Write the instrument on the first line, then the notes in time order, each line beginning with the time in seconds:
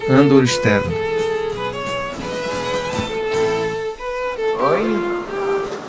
violin
0.00 A4
0.44 B4
0.88 A4
1.56 B4
1.72 C#5
2.20 B4
3.08 A4
3.98 B4
4.37 A4
4.60 G4
4.82 F4
5.29 G4